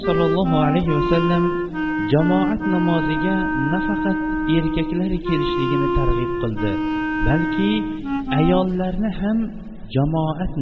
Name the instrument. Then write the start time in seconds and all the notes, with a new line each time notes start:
clarinet
0.00 G4
0.39 C4
0.84 F4
1.69 D#4
2.14 D4
2.56 D#4
5.22 F4
6.53 D#4
8.01 C#4
8.22 C4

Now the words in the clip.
sollallohu alayhi vasallam jamoat namoziga nafaqat erkaklar kelishligini targ'ib qildi balki ayollarni ham jamoat